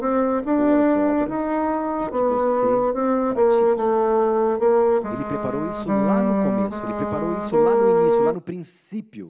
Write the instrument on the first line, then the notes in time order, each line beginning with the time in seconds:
bassoon
0.00 C4
0.45 D4
1.28 D#4
2.11 B3
2.93 C4
3.35 A#3
3.76 A3
4.59 A#3
5.02 G#3
5.86 G3
6.69 G#3
7.51 A#3